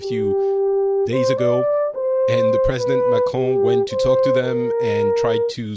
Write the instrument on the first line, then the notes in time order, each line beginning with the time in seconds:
horn
0.00 G4
1.11 C5
1.37 D5
1.94 C5
2.77 B4
3.33 G4
3.89 C5
4.42 A#4